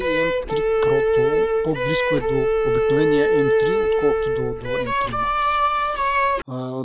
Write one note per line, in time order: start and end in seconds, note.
0.00 0.43 B4
0.48 1.75 A4
1.75 2.19 B4
2.21 4.63 A4
4.64 4.86 B4
4.86 5.08 C#5
5.12 5.96 D5
5.96 6.40 C#5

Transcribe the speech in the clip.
и M3 Pro по-близко е до обикновения M3, отколкото до, до M3 Max. А,